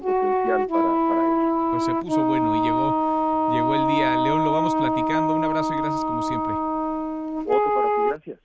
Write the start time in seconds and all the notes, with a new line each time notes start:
0.00 F#4
0.66 E4
2.04 D#4
7.45 G#4